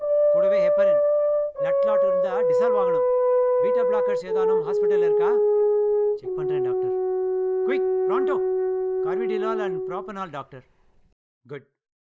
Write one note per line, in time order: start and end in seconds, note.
0.00 1.55 D5
1.55 2.29 C#5
2.29 4.24 B4
4.27 4.63 A4
4.63 6.19 G#4
6.23 10.13 F#4